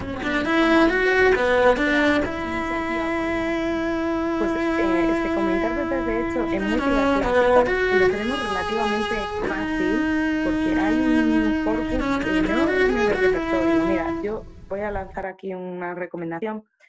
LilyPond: \new Staff \with { instrumentName = "cello" } { \time 4/4 \tempo 4 = 135 cis'8 d'8 e'4 fis'4 b4 | d'4 e'2.~ | e'1~ | e'2~ e'8. dis'8 cis'8.~ |
cis'16 b4 fis'4 gis'4.~ gis'16~ | gis'4~ gis'16 dis'2~ dis'8.~ | dis'2. cis'8 dis'8 | e'8 fis'8 gis'8 fis'8 e'2 | }